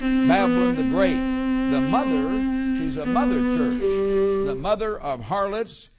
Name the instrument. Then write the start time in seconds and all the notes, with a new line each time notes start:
viola
0.00 C4
0.37 B3
0.74 C4
3.04 B3
3.80 G3